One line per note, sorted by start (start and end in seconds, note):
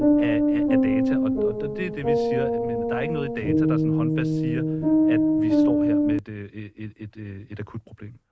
0.00 0.68 D4
0.68 1.35 C4
1.35 2.03 G#3
2.03 3.41 A#3
3.44 4.82 D#3
4.82 5.49 D#4
5.49 6.18 D4